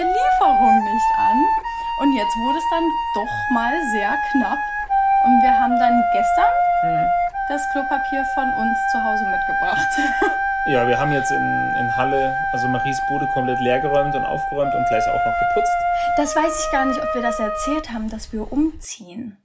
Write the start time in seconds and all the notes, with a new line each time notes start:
0.00 F#5
0.41 G5
0.79 A5
1.62 A#5
3.23 G#5
4.88 G5
5.68 F5
7.32 G5
14.61 F5
16.23 D#5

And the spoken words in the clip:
Lieferung nicht an. Und jetzt wurde es dann doch mal sehr knapp. Und wir haben dann gestern Mhm. das Klopapier von uns zu Hause mitgebracht. Ja, wir haben jetzt in, in Halle, also Maries Bude komplett leergeräumt und aufgeräumt und gleich auch noch geputzt. Das weiß ich gar nicht, ob wir das erzählt haben, dass wir umziehen.